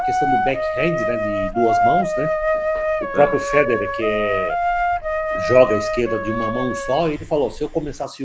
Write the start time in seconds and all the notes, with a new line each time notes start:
0.00 F#5
0.51 D#5
1.53 F5
2.02 D#5
3.01 C#5
4.00 D#5
4.49 F5
5.01 D#5
6.04 C#5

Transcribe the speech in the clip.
questão do backhand, né? De duas mãos, né? O é. próprio é. Federer, que é, joga a esquerda de uma mão só, ele falou: se eu começasse